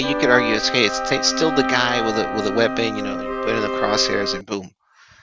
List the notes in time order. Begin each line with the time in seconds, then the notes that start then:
0.00 B3 D4 G4 D5
0.56 C4 D#5
1.75 C3
2.93 C4
3.24 G4 C5